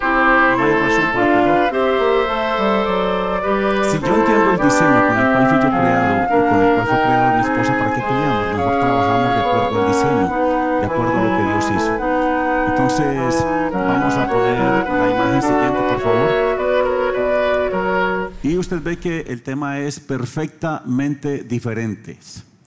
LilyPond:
<<
  \new Staff \with { instrumentName = "flute" } { \time 4/4 \tempo 4 = 105 c''2 f''4 e''4~ | e''4 d''2 c''4 | d''4 e''4 f''2 | g''4 gis''2 f''4~ |
f''4 fis''2 gis''4~ | gis''4 fis''2 gis''4 | fis''1 | e''4 d''8 cis''8 d''4 cis''4 | }
  \new Staff \with { instrumentName = "oboe" } { \time 4/4 g'4 a'4. b'8 c''4~ | c''2 b'4 a'4 | g'2 gis'4 ais'4~ | ais'4 gis'4 c''4 cis''4~ |
cis''2 b'2~ | b'1 | ais'8 b'8 cis''8 ais'8 b'4 a'8 b'8 | cis''4 b'8 ais'8 b'4 ais'4 | }
  \new Staff \with { instrumentName = "clarinet" } { \time 4/4 e'2 f'4 g'4 | a'2 g'4 e'4 | d'4 c'2 d'4 | dis'2 gis'2~ |
gis'4 cis'4 dis'4 e'4~ | e'4 dis'2 e'8 dis'8 | cis'4 fis'8 e'8 d'8 e'8 fis'4~ | fis'1 | }
  \new Staff \with { instrumentName = "bassoon" } { \time 4/4 c'4 a4 d'4 c'8 ais8 | a8 g8 fis4 g4 a4 | b4 c'4 f4 ais4 | dis'4 c'4 gis4 cis'4~ |
cis'8 b8 ais4 b4 e8 fis8 | gis8 a8 b2 e4 | fis8 gis8 ais8 fis8 b8 cis'8 d'4 | ais4 b4 b,4 fis4 | }
>>